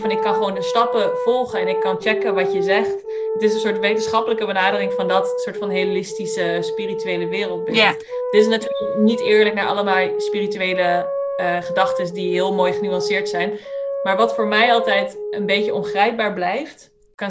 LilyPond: \new Staff \with { instrumentName = "horn" } { \time 4/4 \tempo 4 = 119 a'4 b'2 a'4 | g'2 a'2~ | a'4 b'2 gis'4 | a'1 |
b'4 cis''4 b'8 a'8 gis'4~ | gis'4 cis''2 c''4 | gis'2. cis''4~ | cis''4 c''4 gis'2 | }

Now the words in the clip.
van ik kan gewoon de stappen volgen en ik kan checken wat je zegt het is een soort wetenschappelijke benadering van dat soort van holistische spirituele wereldbeeld. Yeah. Dit is natuurlijk niet eerlijk naar allemaal spirituele uh, gedachten die heel mooi genuanceerd zijn. Maar wat voor mij altijd een beetje ongrijpbaar blijft, kan